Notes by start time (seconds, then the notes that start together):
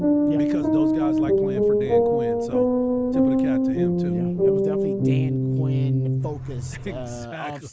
0.00 D4
0.63 D#4
1.27 G3
1.54 G#3
1.88 A#3
2.52 B3
3.13 C4
3.75 F3
4.37 G3
4.99 C3